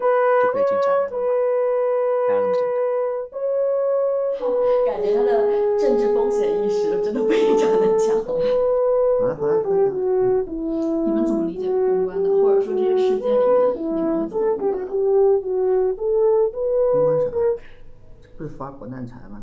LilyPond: \new Staff \with { instrumentName = "horn" } { \time 4/4 \tempo 4 = 109 b'4 cis''4 b'2~ | b'2 cis''2 | b'4 gis'2.~ | gis'4 a'2 b'4~ |
b'4 a'8 g'8 fis'4 e'4~ | e'4 fis'4 g'4 fis'4 | b'4 e'4 a'8 g'16 fis'16 g'4 | fis'4 a'4 b'4. ais'8 | }